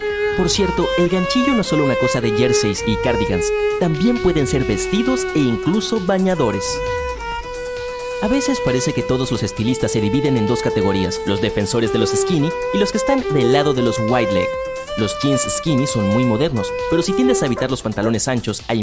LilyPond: \new Staff \with { instrumentName = "violin" } { \time 4/4 \tempo 4 = 109 gis'4 ais'8 c''8 cis''4 c''4 | gis'4 ais'4 gis'4 fis'4~ | fis'2.~ fis'8 b'8~ | b'4 ais'8 b'2~ b'8~ |
b'4. a'2~ a'8~ | a'4. g'4 b'4 c''8 | g'4 c''2 d''4~ | d''8 c''4. b'4 g'4 | }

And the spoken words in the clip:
Por cierto, el ganchillo no es solo una cosa de jerseys y cardigans, también pueden ser vestidos e incluso bañadores. A veces parece que todos los estilistas se dividen en dos categorías, los defensores de los skinny y los que están del lado de los wide leg. Los jeans skinny son muy modernos, pero si tiendes a evitar los pantalones anchos, hay